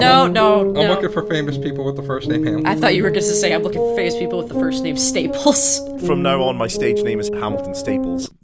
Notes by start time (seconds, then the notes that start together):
0.00 F3
0.38 G3
0.74 G#3
1.48 C#3
2.24 D#3
3.01 G#3
3.74 A#3
4.53 C4
5.26 C#4
6.00 F3
6.36 F#3
6.73 G#3
7.49 C#4
7.85 C4